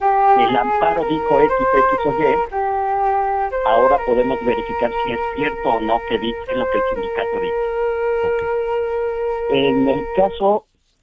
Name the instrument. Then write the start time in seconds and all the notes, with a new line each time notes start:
flute
0.00 G4
0.48 G#4
1.01 A#4
1.49 C5
1.97 A#4
2.51 G4
3.51 C5
3.97 A#4
6.47 C5
6.95 A#4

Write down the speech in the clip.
el amparo dijo X, X o Y, ahora podemos verificar si es cierto o no que dice lo que el sindicato dice. Ok. En el caso